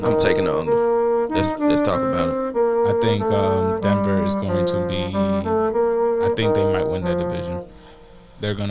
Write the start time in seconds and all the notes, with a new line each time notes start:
0.00 D#3
0.65 A#3
1.29 D#4
1.58 D4
1.91 C4
2.53 A#3
3.18 A3
3.80 G3
4.46 F3
5.12 G3
5.43 A3
5.72 A#3
6.39 D#3
7.01 F3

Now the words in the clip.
that. I'm one. taking the under. Let's let's talk about it. I think um, Denver is going to be. I think they might win that division. They're going